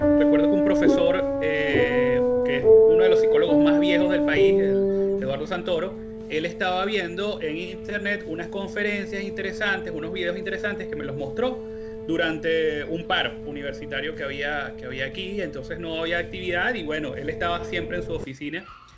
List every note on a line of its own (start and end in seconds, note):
0.00 0.86 D4
0.86 1.73 C#4
1.75 2.62 B3
2.63 3.47 A3
3.47 4.34 D4
4.35 5.20 G3
5.20 18.24 A3